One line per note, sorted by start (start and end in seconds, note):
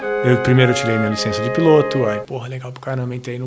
0.00 0.56 G#3
0.00 2.25 G#4
0.00 0.56 C5
0.00 0.58 F#5
0.57 1.12 C#4
0.57 1.13 C#5
0.57 1.10 F5
1.10 2.24 G#3
1.10 2.25 C5
1.10 2.22 D#5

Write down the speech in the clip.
Eu primeiro eu tirei minha licença de piloto, aí, porra, legal pro caramba, entrei no